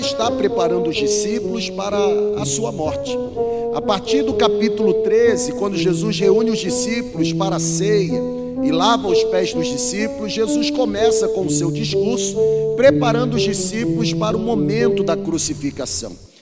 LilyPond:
\new Staff \with { instrumentName = "tuba" } { \time 4/4 \tempo 4 = 126 cis'8 c'8 ais4 gis4 fis4 | gis4 cis4 cis'8 b8 ais4 | b8 a8 gis4 a4 b4 | e4 a4 b4 e4~ |
e4 b4 c'4 a4 | b4 cis'4 d'4 a4 | d4 g4 a4 d4 | g8 fis8 e4 fis8 d8 g4 | }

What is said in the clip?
está preparando os discípulos para a sua morte. A partir do capítulo 13, quando Jesus reúne os discípulos para a ceia e lava os pés dos discípulos, Jesus começa com o seu discurso, preparando os discípulos para o momento da crucificação.